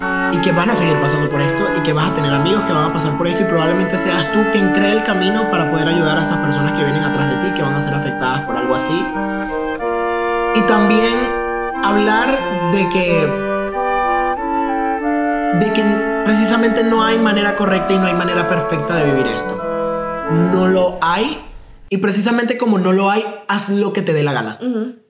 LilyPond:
<<
  \new Staff \with { instrumentName = "flute" } { \time 4/4 \tempo 4 = 92 a'4 b'2 a'4~ | a'4 e''2 fis''4~ | fis''4 g''2.~ | g''2. f''4~ |
f''4 g''2 a''4 | d''4 g''4 a''8 g''8 f''4 | e''2 d''2 | cis''4 b'2 a'4 | }
  \new Staff \with { instrumentName = "oboe" } { \time 4/4 fis'8 gis'8 a'4 gis'4 e'4~ | e'4 a'2.~ | a'4 ais'2.~ | ais'4 c''4 ais'8 c''8 d''4~ |
d''2 c''2 | b'4 d''4 a'2~ | a'2. e'4~ | e'4 fis'4 e'2 | }
  \new Staff \with { instrumentName = "clarinet" } { \time 4/4 cis'4 fis'4 e'8 d'8 cis'4~ | cis'4. d'8 e'8 cis'8 d'4~ | d'1~ | d'4 dis'2 f'4~ |
f'2 e'4 f'4 | g'4. f'8 e'4 d'4 | cis'2. b4 | a4. gis16 fis16 gis4 cis'4 | }
  \new Staff \with { instrumentName = "bassoon" } { \time 4/4 fis4 d4 e4 a,4~ | a,4 a8 b8 cis'8 a8 d'4 | d4 g2.~ | g4 c'4 g8 dis8 ais4~ |
ais2 c'4 f4 | g4 b4 cis'4 d'4 | a2 fis4 gis4 | a4 d4 e4 a,4 | }
>>